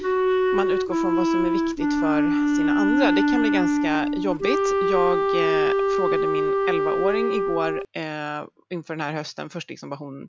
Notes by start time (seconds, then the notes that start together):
0.00 F#4
0.87 E4
1.77 D4
4.39 G4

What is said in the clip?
man utgår från vad som är viktigt för sina andra. Det kan bli ganska jobbigt. Jag eh, frågade min 11-åring igår eh, inför den här hösten, först liksom vad hon